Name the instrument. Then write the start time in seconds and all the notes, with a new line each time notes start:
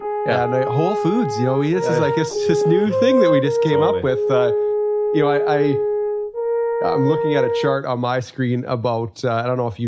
horn
0.00 G#4
1.72 A#4
2.31 G#4
2.89 C5
3.43 A#4
4.04 G#4
6.33 A#4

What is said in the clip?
Yeah. And uh, Whole Foods, you know, this yeah. is like this, this new thing that we just came totally. up with. Uh, you know, I, I I'm looking at a chart on my screen about, uh, I don't know if you